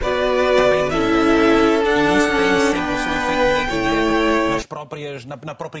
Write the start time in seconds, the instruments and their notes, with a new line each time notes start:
0.01 cello B3, viola F#4, violin B4 D5
0.89 cello C#4, viola E4, violin A4 E5
1.82 viola D4, cello D4, violin F#5
2.28 cello C#4
2.74 cello B3, violin B4 G5
3.69 cello A3, viola E4, violin C#5